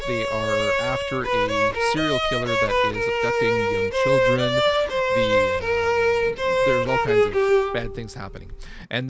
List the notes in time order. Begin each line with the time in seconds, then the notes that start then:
0.00 C#5
1.24 B4
1.48 C#5
1.74 A#4
1.96 D#5
2.46 C#5
2.68 B4
2.93 A#4
3.92 C5
4.38 D5
4.89 C5
5.60 A#4
6.37 C5
6.86 A#4
7.07 G#4
7.33 G4